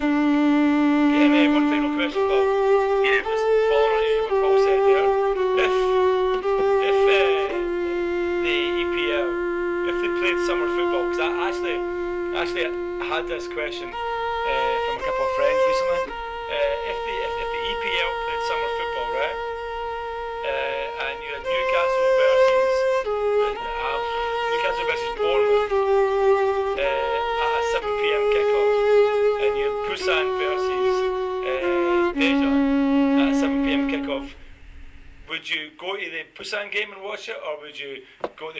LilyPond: \new Staff \with { instrumentName = "violin" } { \time 4/4 \tempo 4 = 56 d'2 g'4 a'4 | g'4 fis'4 g'4 f'4~ | f'1~ | f'4 ais'4 c''4 ais'4~ |
ais'1 | c''4. gis'8 ais'4. gis'8 | g'4 ais'4 gis'2 | fis'4. f'8 cis'2 | }